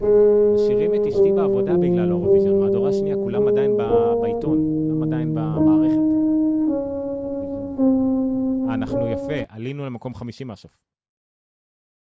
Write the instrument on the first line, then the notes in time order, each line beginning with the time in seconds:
tuba
0.01 G#3
1.13 G3
1.67 F3
2.23 G3
3.31 G#3
3.89 A#3
4.42 D#3
5.56 D#4
6.67 C#4
7.77 C4
8.90 C#4